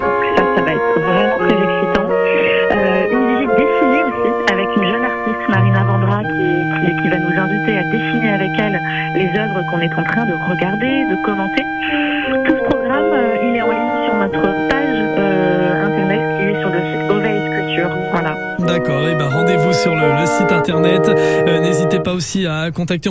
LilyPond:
<<
  \new Staff \with { instrumentName = "trumpet" } { \time 4/4 \tempo 4 = 87 cis''2. dis''4~ | dis''4 f''4 d''2~ | d''4 g''2.~ | g''1~ |
g''2~ g''8. f''4~ f''16~ | f''8. g''2.~ g''16 | fis''2. dis''4 | f''2 dis''2 | }
  \new Staff \with { instrumentName = "horn" } { \time 4/4 gis'4 ais'8 c''8 cis''2 | c''8 ais'8 c''4 ais'2~ | ais'1~ | ais'1~ |
ais'4.~ ais'16 c''2 ais'16~ | ais'1~ | ais'2. fis'4 | b'4 ais'8 gis'8 g'2 | }
  \new Staff \with { instrumentName = "trombone" } { \time 4/4 f'4. fis'8 gis'4 ais'4 | gis'8 fis'8 f'2.~ | f'4 dis'2.~ | dis'1~ |
dis'2.~ dis'8. d'16~ | d'8. dis'2.~ dis'16~ | dis'1~ | dis'4 d'4 ais2 | }
  \new Staff \with { instrumentName = "tuba" } { \time 4/4 cis'8 c'8 ais4 f4 fis4 | gis4 a4 ais2 | ais,4 dis2.~ | dis2.~ dis8. dis'16~ |
dis'4~ dis'16 d'8 c'8 ais8 gis4 ais16~ | ais8. dis2.~ dis16~ | dis2 fis4 b4 | gis4 ais4 dis2 | }
>>